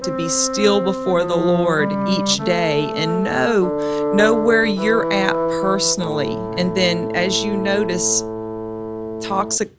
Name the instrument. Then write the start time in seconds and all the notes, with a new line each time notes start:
bassoon
0.00 C4
1.16 F3
1.76 G3
2.38 A3
3.59 D3
4.75 E3
5.97 A2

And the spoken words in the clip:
to be still before the Lord each day and know know where you're at personally. And then as you notice toxic